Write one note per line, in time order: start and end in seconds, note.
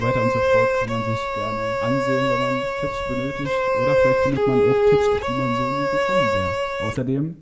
0.00 0.87 C5
0.87 3.45 C#5
3.45 4.32 C5
4.36 5.21 G#4
5.21 6.95 C#5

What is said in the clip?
weiter und so fort. Kann man sich gerne ansehen, wenn man Tipps benötigt. Oder vielleicht findet man auch Tipps, auf die man so nie gekommen wäre. Außerdem